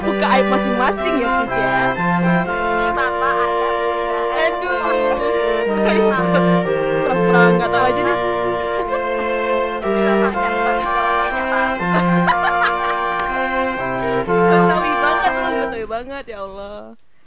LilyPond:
<<
  \new Staff \with { instrumentName = "clarinet" } { \time 4/4 \tempo 4 = 122 d''2 e''8 f''8 g''4 | a''8 g''8 f''4 d''2~ | d''4. c''4 d''4 dis''8~ | dis''8 d''4 c''2 d''8~ |
d''2 c''2 | e''4 f''4 g''2 | a''8 g''8 f''4 g''2~ | g''4 f''4 g''2 | }
  \new Staff \with { instrumentName = "viola" } { \time 4/4 b'2 c''2~ | c''2 ais'2~ | ais'4. c''4 ais'4. | a'8 ais'2 a'4 ais'8~ |
ais'2 c''2 | ais'4 c''4 d''4 c''4~ | c''4 d''2 c''4~ | c''8 ais'8 a'4 d''4 c''8 ais'8 | }
  \new Staff \with { instrumentName = "trombone" } { \time 4/4 g'2~ g'8 f'8 e'4 | f'8 e'8 f'2.~ | f'2.~ f'8 dis'8~ | dis'8 f'4 g'4 f'4.~ |
f'1 | g'4 f'2 e'4 | f'1 | e'4 f'2 e'4 | }
  \new Staff \with { instrumentName = "cello" } { \time 4/4 g2 c'4 c4 | f4 a4 ais2~ | ais4. a4 ais8 a8 g8~ | g8 f4 dis4 f4 ais,8~ |
ais,4. ais8 a2 | g4 a4 ais4 c'4 | f4 ais2 c'4 | c4 f4 ais4 c'4 | }
>>